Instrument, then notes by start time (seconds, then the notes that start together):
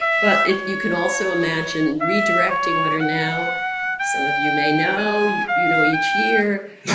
trumpet
0.00 E5
0.48 C#5
1.99 E5
2.48 C#5
2.99 F#5
3.98 G5
4.97 G#5
5.47 F5
5.93 G5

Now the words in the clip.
But it, you can also imagine redirecting what are now, some of you may know, you, you know, each year,